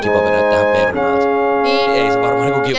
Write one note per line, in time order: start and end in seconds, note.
0.00 0.90 G#3
0.00 0.93 D#4
0.00 0.92 C5
0.00 0.91 G#5
0.92 2.70 C#4
0.92 2.70 G#4
0.92 2.70 F5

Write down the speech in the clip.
kipapi näyttää perunalta. Niin, Niin ei se varmaan niinku kiva.